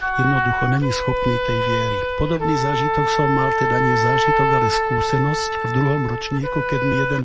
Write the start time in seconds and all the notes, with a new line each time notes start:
0.00 F#4
0.81 B4
2.40 A4
6.43 B4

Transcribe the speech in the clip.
jednoducho není schopný tej viery. Podobný zážitok som mal, teda nie zážitok, ale skúsenosť v druhom ročníku, keď mi jeden